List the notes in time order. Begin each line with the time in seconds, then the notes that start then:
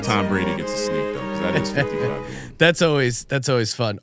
0.00 G3 A#3 A#4 D#5
0.34 C#5
0.58 G#3 D#4 G#4 C5
1.14 A#4 C#5
1.21 G3
1.75 G#3 G#4 B4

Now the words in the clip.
if Tom Brady gets a sneak though, because that is 55 to one. That's always that's always fun.